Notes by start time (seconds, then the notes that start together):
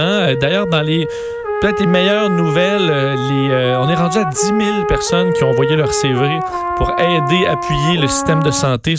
0.00 A#4
1.45 G#4
3.62 F#4
4.35 G#4
5.06 A#4
5.80 G#4
6.15 F#4
6.51 F4
7.97 C#4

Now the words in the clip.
Euh, D'ailleurs, dans les peut-être les meilleures nouvelles, euh, euh, on est rendu à 10 000 personnes qui ont envoyé leur CV pour aider, appuyer le système de santé.